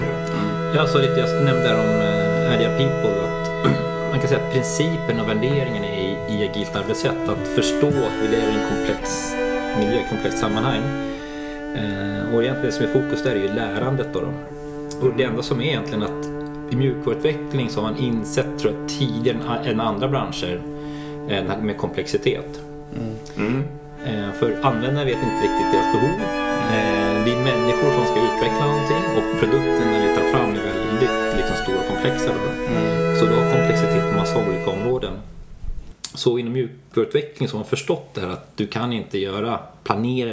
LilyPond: <<
  \new Staff \with { instrumentName = "violin" } { \time 4/4 \tempo 4 = 55 e''1~ | e''2.~ e''16 fis''8.~ | fis''16 g''2 fis''4.~ fis''16~ | fis''1~ |
fis''1~ | fis''2. a''4 | gis''4 a''2 gis''4 | fis''2 e''2 | }
  \new Staff \with { instrumentName = "violin" } { \time 4/4 b'1~ | b'2.~ b'16 a'8.~ | a'16 b'4 a'2~ a'8.~ | a'1~ |
a'1~ | a'1 | d''2 cis''4 gis'4 | cis''4 b'2. | }
  \new Staff \with { instrumentName = "viola" } { \time 4/4 gis'1~ | gis'2~ gis'8. fis'8 e'8.~ | e'16 d'4 e'4 d'4.~ d'16~ | d'1~ |
d'1~ | d'2. e'4 | d'8 e'8 fis'4 e'2~ | e'4 dis'4 gis'2 | }
  \new Staff \with { instrumentName = "cello" } { \time 4/4 e1~ | e2~ e16 e'8 d'8 cis'8.~ | cis'16 b4 cis'4 d'4.~ d'16~ | d'4~ d'16 d2~ d8.~ |
d1~ | d2 d'4 cis'4 | b4 a2 b4 | a4 b4 e2 | }
>>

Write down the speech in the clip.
tycker du? Mm. Jag sa lite, jag nämnde där om uh, Agile People att man kan säga att principen och värderingen är i, i agilt arbetssätt. Att förstå att vi lever i en komplex miljö, komplext sammanhang. Eh, och egentligen det som är fokus där är ju lärandet då. då. Och det enda som är egentligen att i mjukvaruutveckling så har man insett, tror jag, tidigare än, andra branscher eh, med komplexitet. Mm. Eh, För användarna vet inte riktigt deras behov. Eh, Vi människor som ska utveckla någonting och produkterna vi tar fram är väldigt liksom, stora och komplexa. Då, då. Så du har komplexitet på massa olika områden. Så inom mjukvaruutveckling så har man förstått det här att du kan inte göra, planera